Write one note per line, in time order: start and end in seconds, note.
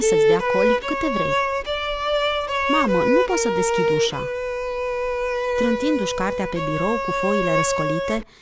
0.00 0.39 A4
0.39 0.80 B4
0.82 1.64 C#5
1.65 2.47 D5
2.47 2.87 C#5
2.87 3.28 B4
3.28 4.10 A#4
4.12 6.55 B4
6.55 8.19 C#5